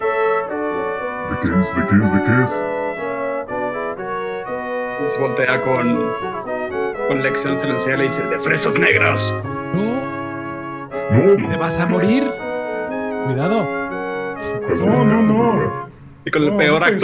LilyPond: <<
  \new Staff \with { instrumentName = "trumpet" } { \time 4/4 \tempo 4 = 121 e''4 d''2 e''4 | fis''4 e''2 d''4 | cis''4 dis''2 e''4 | cis''4 dis''8 fis''8 e''4 dis''4 |
e''4 dis''8 cis''8 dis''4 cis''4~ | cis''2 e''4 gis''4 | fis''2 gis''8 fis''8 f''4 | fis''4 dis''8 cis''8 dis''4 cis''4 | }
  \new Staff \with { instrumentName = "horn" } { \time 4/4 cis''4 a'4 b'4 a'8 g'8 | fis'4 b'4 cis''4 fis'8 gis'8 | ais'4 b'2.~ | b'8 a'16 gis'16 fis'4 gis'4 a'4 |
gis'2~ gis'8 fis'8 e'4~ | e'2 cis''4 b'4 | cis''4 b'8 a'8 gis'2 | ais'4 gis'2. | }
  \new Staff \with { instrumentName = "trombone" } { \time 4/4 a'4 fis'2 e'4 | d'2 cis'4 d'8 e'8 | fis'2. e'4~ | e'8 fis'16 e'16 dis'8 cis'8 b8 cis'4 c'8 |
cis'2 c'4 cis'4~ | cis'2 gis'4 e'4~ | e'4 dis'2 cis'4~ | cis'4. c'16 ais16 c'4 f'4 | }
  \new Staff \with { instrumentName = "tuba" } { \time 4/4 a4 d'8 cis'8 b4 cis'4 | d'4 gis4 ais4 b4 | fis4 b4 a4 gis8 e8 | a8 fis8 b8 a8 gis4 fis4 |
e8 fis8 gis4 gis,4 cis4~ | cis2 cis'4 e4 | a4 b4 c'4 cis'4 | fis4 gis2 cis4 | }
>>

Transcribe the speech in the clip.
¿De qué es? ¿De qué es? ¿De qué es? Y se voltea con, con lección, se lo enseña y le dice, de fresas negras. No, No, te vas a morir. Cuidado. No, no, no. Y con el No, peor no acto